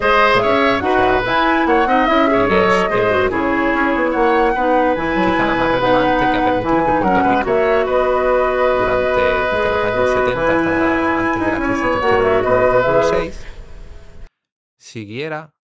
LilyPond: <<
  \new Staff \with { instrumentName = "flute" } { \time 4/4 \tempo 4 = 145 dis''4 e''4 fis''4 gis''4 | fis''4 e''4 dis''2 | cis''2 fis''2 | gis''2 fis''2 |
gis''4 fis''4 e''4 dis''4~ | dis''1~ | dis''4 gis''2.~ | gis''4 fis''8 e''8 dis''4 e''4 | }
  \new Staff \with { instrumentName = "oboe" } { \time 4/4 c''4 cis''4 b'2 | cis''8 dis''4 cis''4. c''4 | gis'2 cis''4 b'4~ | b'1~ |
b'4 ais'8 b'8 cis''4 b'4~ | b'1~ | b'1 | cis''2 b'2 | }
  \new Staff \with { instrumentName = "clarinet" } { \time 4/4 gis'2 fis'4 e'4~ | e'8 dis'8 e'8 gis'8 a'4 gis'8 fis'8 | e'2. dis'4 | e'2 dis'2 |
e'8 dis'8 cis'4 fis'2~ | fis'2. gis'4 | fis'4 e'2.~ | e'4 fis'2 gis'4 | }
  \new Staff \with { instrumentName = "bassoon" } { \time 4/4 gis4 cis'4 dis'4 e'4 | ais8 c'8 cis'4 fis4 gis4 | cis4 cis'8 b8 ais4 b4 | e8 fis8 gis8 e8 b2 |
e4 fis8 gis8 ais4 b4~ | b2. gis4 | b4 e4 e'4. dis'8 | cis'8 b8 ais4 b4 e4 | }
>>